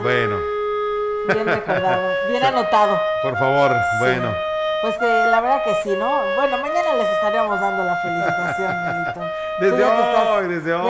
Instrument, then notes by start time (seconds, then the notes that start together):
clarinet
0.00 G#4
1.69 C#5
2.50 D#5
3.32 F5
4.16 D#5
4.98 F5
5.43 D#5
5.85 C#5
6.65 D#5
7.48 F5
9.18 D#5